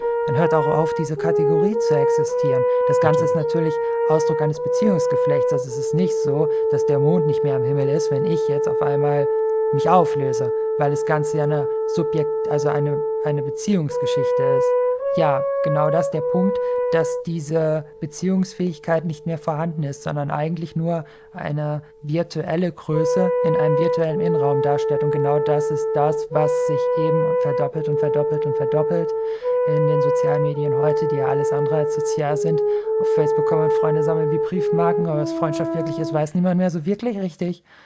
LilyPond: \new Staff \with { instrumentName = "horn" } { \time 4/4 \tempo 4 = 53 ais'4 gis'8 ais'8 b'4 ais'4 | b'4 a'2.~ | a'1~ | a'16 b'4 cis''4 b'4 a'8.~ |
a'1~ | a'16 b'4 a'2 b'8.~ | b'8 a'4. b'4 a'4~ | a'8 gis'8 a'4. gis'8 e'4 | }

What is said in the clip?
dann hört auch auf, diese Kategorie zu existieren. Das Ganze natürlich. ist natürlich Ausdruck eines Beziehungsgeflechts. Also es ist nicht so, dass der Mond nicht mehr am Himmel ist, wenn ich jetzt auf einmal mich auflöse, weil das Ganze ja eine Subjekt, also eine, eine Beziehungsgeschichte ist ja, genau das der Punkt, dass diese Beziehungsfähigkeit nicht mehr vorhanden ist, sondern eigentlich nur eine virtuelle Größe in einem virtuellen Innenraum darstellt. Und genau das ist das, was sich eben verdoppelt und verdoppelt und verdoppelt in den sozialen Medien heute, die ja alles andere als sozial sind. Auf Facebook kann man Freunde sammeln wie Briefmarken, aber was Freundschaft wirklich ist, weiß niemand mehr so wirklich richtig.